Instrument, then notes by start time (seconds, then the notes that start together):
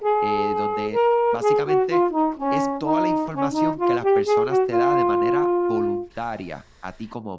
saxophone
0.00 G#4
0.91 A#4
1.40 G#4
1.64 F#4
1.87 F4
2.10 D#4
2.36 C#4
2.82 D#4
3.32 C#4
3.52 D#4
3.76 F4
4.01 G4
4.23 G#4
4.47 F#4
4.68 F4